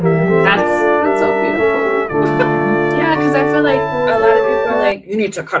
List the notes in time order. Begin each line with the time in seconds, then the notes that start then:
0.00 G3 A#3 G4 E5
0.27 A3 C4
0.53 A#3 D4 F4 D5
0.78 A3
1.02 G3 A#4 E5
1.57 A3 C#4 A4
1.81 G4
2.08 D3 A3 F4 D5
3.12 D4 F#4 A4
3.62 C#4 E4 A5
3.91 B3 B4
4.15 A3 A4 C#5
4.42 G4
4.68 B3 F#4 D5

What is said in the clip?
Mhm. That's that's so beautiful. yeah. Yeah, because I feel like a lot of people are like, you need to cut